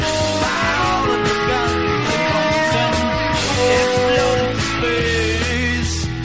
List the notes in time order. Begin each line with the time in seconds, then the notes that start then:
0.00 D#4
0.53 E4
0.76 F#4
1.03 G#4
2.05 D#4
3.46 C#4
3.55 B3